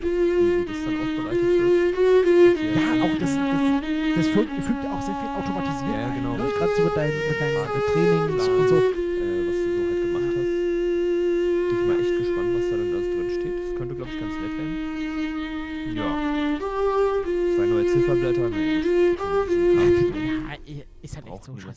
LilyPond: \new Staff \with { instrumentName = "viola" } { \time 4/4 \tempo 4 = 94 f'4 dis'4 f'4 fis'8 f'8 | dis'4 cis'4 dis'4 cis'4~ | cis'2 gis'4 ais'4 | gis'4 fis'4 f'2~ |
f'1~ | f'2 dis'2~ | dis'4 d'4 g'4 f'4~ | f'4 dis'8 f'8 g'8 f'4 dis'8 | }